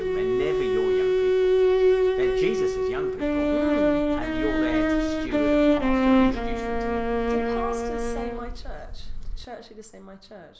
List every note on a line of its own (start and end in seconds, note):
0.00 3.16 F#4
3.19 4.21 D4
4.21 5.26 D#4
5.32 5.80 D4
5.80 6.33 C4
6.34 8.45 A#3